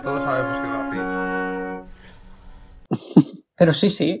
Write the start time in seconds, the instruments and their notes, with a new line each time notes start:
0.00 bassoon C#3, clarinet C#4, oboe F4, flute C#5
0.92 bassoon F#3, oboe F#4, flute A#4